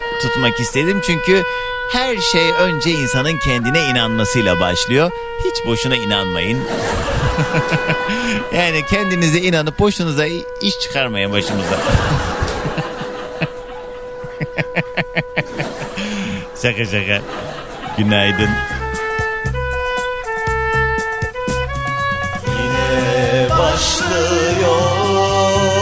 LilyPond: \new Staff \with { instrumentName = "oboe" } { \time 4/4 \tempo 4 = 83 ais'4 b'2 ais'4 | b'8 cis''8 fis'8 b'4. ais'4~ | ais'2 b'2 | cis''4 b'2.~ |
b'1~ | b'1~ | b'4 gis'4 a'4 b'4 | a'4. b'8 cis''4 b'4 | }